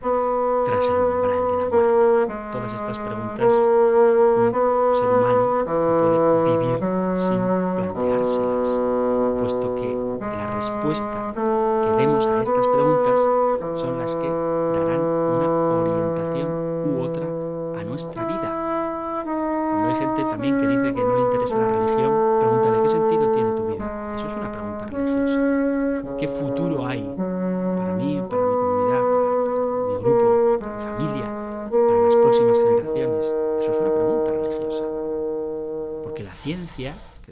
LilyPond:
\new Staff \with { instrumentName = "bassoon" } { \time 4/4 \tempo 4 = 53 b4. ais8 gis4 ais4 | b4 e4 fis4 b,4~ | b,4 gis4 a4 b4 | e1 |
e'4 dis'4 cis'8 b8 a4~ | a4 gis4 cis'4 cis4 | fis4 b4. ais8 gis4 | ais4 dis2. | }